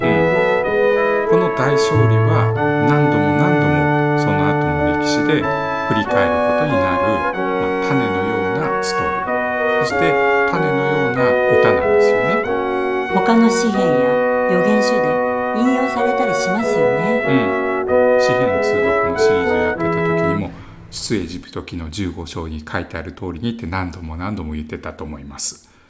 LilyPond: <<
  \new Staff \with { instrumentName = "trumpet" } { \time 4/4 \tempo 4 = 94 e''4 dis''4 cis''2 | fis''1~ | fis''8 a''4 gis''2 fis''8~ | fis''4. cis''4 dis''4 f''8~ |
f''8 fis''4 dis''4 e''4 fis''8~ | fis''4. dis''2~ dis''8~ | dis''8 e''8 fis''4 e''2 | dis''4 e''4 fis''4 e''4 | }
  \new Staff \with { instrumentName = "horn" } { \time 4/4 gis'8 a'8 b'4 a'2~ | a'1~ | a'4. d''4 cis''8. b'16 ais'8~ | ais'2~ ais'8 b'8 ais'8 gis'8~ |
gis'8 ais'4 fis'4 gis'4 fis'8~ | fis'8 ais'4 b'2~ b'8~ | b'4 cis''4 b'4 fis'4~ | fis'4 gis'4 a'4 gis'4 | }
  \new Staff \with { instrumentName = "trombone" } { \time 4/4 b4. e'2~ e'8 | d'1~ | d'8 e'4 fis'4 f'4 cis'8~ | cis'4. fis'2 cis'8~ |
cis'4. b2 cis'8~ | cis'8 fis'2.~ fis'8~ | fis'2 b4 cis'4 | b4. e'4 dis'8 e'4 | }
  \new Staff \with { instrumentName = "tuba" } { \time 4/4 e8 fis8 gis4 a4 a,4 | d2.~ d8 d'8~ | d'8 cis'4 b4 cis'4 fis8~ | fis2~ fis8 b4 cis'8~ |
cis'8 fis4 b8 a8 gis4 ais8~ | ais8 fis4 b2~ b8~ | b4 ais4 gis4 ais4 | b4 gis8 cis'8 a8 b8 e4 | }
>>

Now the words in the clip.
うん、この大勝利は何度も何度もその後の歴史で振り返ることになる、まあ、種のようなストーリーそして種のような歌なんですよね。他の詩篇や預言書で引用されたりしますよね。うん。詩篇通読のシリーズやってた時にも 出エジプト記の15章に書いてある通りにって何度も何度も言ってたと思います。